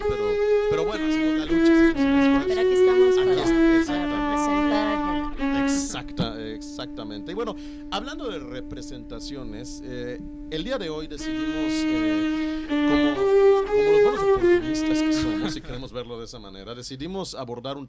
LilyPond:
\new Staff \with { instrumentName = "viola" } { \time 4/4 \tempo 4 = 123 gis'2 dis'4 e'4 | cis'4 fis'2 e'4 | d'2. cis'4 | d'1~ |
d'1~ | d'2. dis'4~ | dis'2 d'4 g'4 | gis'4 g'8 f'8 dis'2 | }